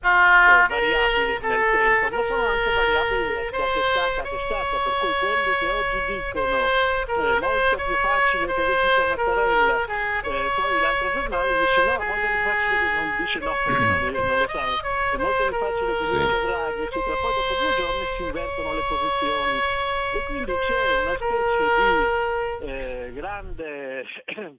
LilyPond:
\new Staff \with { instrumentName = "oboe" } { \time 4/4 \tempo 4 = 85 f'4 ais'4 a'4 ais'4~ | ais'4 c''4 cis''2~ | cis''4 c''4 ais'8 c''8 cis''4 | c''4 ais'4 gis'8 cis''4. |
c''4 gis'2 cis''4 | c''8 dis''8 cis''8 c''8 ais'2 | c''2 cis''2~ | cis''4 c''4 ais'2 | }